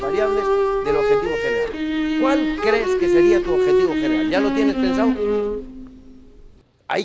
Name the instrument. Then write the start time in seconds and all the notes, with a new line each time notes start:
viola
0.00 G4
0.85 G#4
1.25 A#4
1.73 D#4
2.58 G#4
2.82 F#4
2.99 F4
3.45 F#4
3.88 D#4
4.33 C#4
4.72 C4
5.15 G#3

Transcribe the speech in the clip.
variables del objetivo general. ¿Cuál crees que sería tu objetivo general? ¿Ya lo tienes pensado? Hay